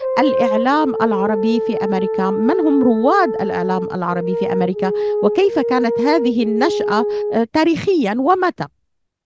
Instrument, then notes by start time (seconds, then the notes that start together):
horn
0.00 C5
0.70 A4
4.07 A#4
4.72 G#4
5.41 A#4
6.37 G#4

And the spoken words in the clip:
الإعلام العربي في أمريكا؟ من هم رواد الإعلام العربي في أمريكا؟ وكيف كانت هذه النشأة آه، تاريخيا ومتى؟